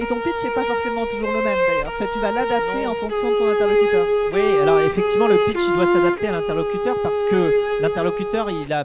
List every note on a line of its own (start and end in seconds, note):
0.00 1.22 A#4
1.23 1.84 C5
1.85 3.09 A#4
3.09 4.33 G#4
4.33 4.95 G4
4.95 5.54 G#4
5.54 6.16 F4
6.17 8.65 G#4